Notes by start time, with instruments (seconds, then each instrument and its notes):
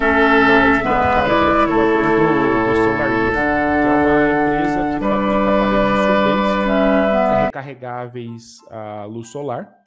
0.00 bassoon A3, clarinet C#4, oboe A4, flute E5
0.82 bassoon G#3, clarinet B3, oboe B4
1.25 clarinet E4, flute D5
1.65 bassoon A3, oboe A4, flute C#5
2.49 bassoon A2
3.32 bassoon D3, clarinet D4, flute F#5
5.00 bassoon G3, oboe B4, flute D5
6.65 clarinet C#4, flute E5
7.11 clarinet B3